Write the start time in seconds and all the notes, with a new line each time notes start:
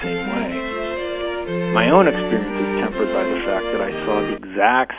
0.00 F3 C4 A4 F5
0.23 G3 A#4
0.49 A3 C5 E5
0.71 F4
0.96 A#3 D5
1.25 A#4
1.45 F3 A4 C5
1.95 F#3 D4 D5
2.44 G3 G4 A#4
2.90 A3 C4 F4 C5
3.40 A#3 D5
3.90 D#3 G4 D#5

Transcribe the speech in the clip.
same way. My own experience is tempered by the fact that I saw the exact